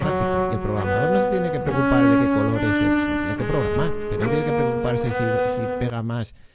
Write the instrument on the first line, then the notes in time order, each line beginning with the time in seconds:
double bass
0.00 F#3
0.83 B3
1.70 C#4
2.54 D4
3.39 G#3
4.25 A#3
5.08 B3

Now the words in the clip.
gráfico y el programador no se tiene que preocupar de qué color es él, solo tiene que programar, pero no tiene que preocuparse si, si pega más